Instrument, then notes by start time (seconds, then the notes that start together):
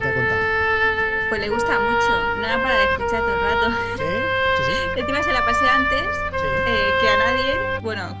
oboe
0.00 A4
1.49 A#4
2.49 C5
2.99 A#4
3.98 C5
4.98 D5
6.32 C5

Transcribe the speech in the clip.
te ha contado? Pues le gusta mucho, no era para de escuchar todo el rato. Sí, sí, sí. Encima se la pasé antes eh, que a nadie, bueno,